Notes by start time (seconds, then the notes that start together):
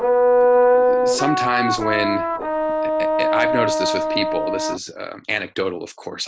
0.00 B3
1.18 F#4
1.80 E4
2.41 D#4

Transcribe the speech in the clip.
sometimes when I've noticed this with people, this is um, anecdotal, of course.